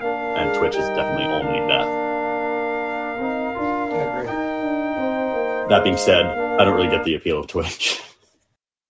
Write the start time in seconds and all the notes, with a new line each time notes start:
0.00 A#3 D4 A#4 F5
0.38 G#3
0.71 G3 D#4 G5
1.09 D#3
1.41 A#3 D4 F5
3.18 C4 D#4
3.54 D4 F4
3.89 A#3 D4
4.25 D#4 G5
4.60 D4
4.96 C4 C5
5.32 A#3
5.67 G#3 F5
6.33 A#3 D4 A#4